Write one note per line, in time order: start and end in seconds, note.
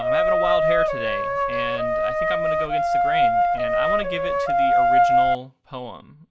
0.00 0.88 D#5
0.88 1.77 C#5
1.77 2.66 D#5
2.67 3.57 F5
3.57 4.02 D#5
4.03 4.46 C#5
4.46 5.35 F5